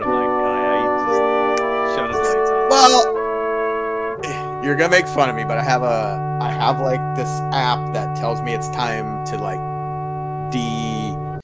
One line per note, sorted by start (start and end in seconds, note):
0.00 1.04 B3
0.00 1.58 D4
0.00 1.03 F#4
0.00 3.10 D5
1.04 2.08 A#3
1.04 2.08 G4
1.58 2.09 E4
2.08 4.16 A3
2.08 3.14 F#4
2.08 11.39 A4
3.14 4.18 E4
3.14 4.17 C#5
4.16 11.40 D3
4.16 11.41 F#4
4.16 11.41 D5